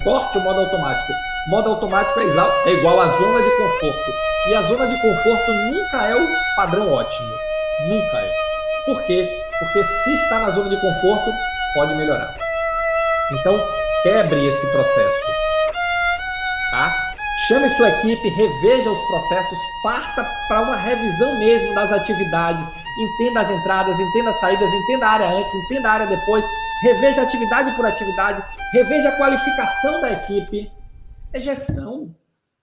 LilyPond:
\new Staff \with { instrumentName = "violin" } { \time 4/4 \tempo 4 = 63 fis''2 cis''4 b'4 | dis''4 f''4 fis''4 dis''4~ | dis''2 e''4 fis''4~ | fis''4 e''4 dis''4 cis''4 |
dis''8 f''8 fis''4 gis''4 ais''4~ | ais''4 gis''2. | ais''2. a''4~ | a''2 g''2 | }